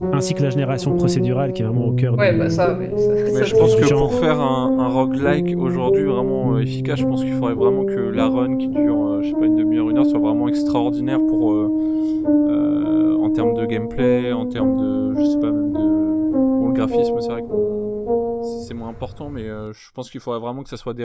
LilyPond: \new Staff \with { instrumentName = "tuba" } { \time 4/4 \tempo 4 = 103 fis4. f8 fis4 b,4 | e8 fis8 gis4 a4 b4 | c'4 f4 g4 c4 | c'4 g4 c'4 d'4 |
dis'4 d'2 dis'4~ | dis'4 d'4 dis'4 ais4 | b4 c'4 d'4 dis'4 | c'4 ais4 gis4 ais4 | }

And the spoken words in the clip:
Ainsi que la génération procédurale qui est vraiment au cœur Ouais, du... bah ça, oui. Ça, Mais ça, je pense que genre. pour faire un, un roguelike aujourd'hui vraiment euh, efficace, je pense qu'il faudrait vraiment que la run qui dure, euh, je sais pas, une demi-heure, une heure, soit vraiment extraordinaire pour, euh, euh, en termes de gameplay, en termes de, je sais pas, même de, bon, le graphisme, c'est vrai qu'on, c'est c'est moins important, mais euh, je pense qu'il faudrait vraiment que ça soit des